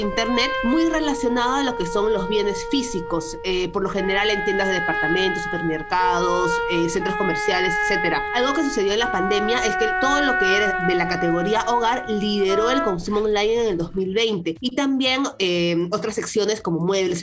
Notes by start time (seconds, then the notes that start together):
0.00 C5
0.99 A#4
3.95 G#4
5.99 A#4
6.99 G#4
8.98 F#4
12.46 E4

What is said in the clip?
internet, muy relacionada a lo que son los bienes físicos, eh, por lo general en tiendas de departamentos, supermercados, eh, centros comerciales, etcétera. Algo que sucedió en la pandemia es que todo lo que era de la categoría hogar lideró el consumo online en el 2020 y también eh, otras secciones como muebles,